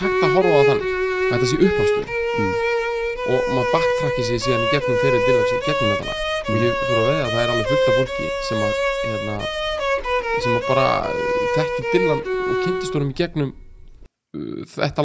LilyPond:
\new Staff \with { instrumentName = "violin" } { \time 4/4 \tempo 4 = 147 fis'4 gis'4 fis'2 | gis'4 ais'2~ ais'8. b'16~ | b'2~ b'8. cis''4 b'16~ | b'4.~ b'16 cis''4 dis''4 cis''16~ |
cis''4.~ cis''16 dis''4 c''4 cis''16~ | cis''2. dis''4 | cis''8 b'8 ais'8 b'8 cis''4 b'4~ | b'4 ais'4 fis'2 | }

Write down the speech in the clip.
hægt að horfa á þannig að þetta sé upphafstöðin Mm. og maður backtrackir sig síðan í gegnum fyrir Dylan gegnum þetta lag. Og ég þurfa að veða að það er alveg fullt af fólki sem að hérna, sem að bara uh, þekkir Dylan og kynntist honum í gegnum þetta